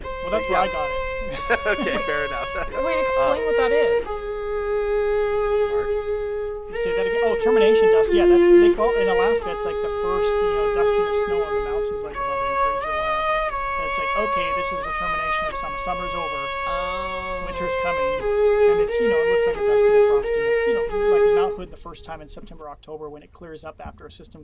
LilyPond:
\new Staff \with { instrumentName = "viola" } { \time 4/4 \tempo 4 = 89 c''2 cis''2 | c''4 ais'4 gis'2~ | gis'2 ais'4 a'4 | f'4 ais'4 gis'2~ |
gis'2 cis''4 dis''4 | cis''2 dis''4 cis''4~ | cis''2 c''4 gis'4 | ais'4 gis'4 ais'4 gis'4 | }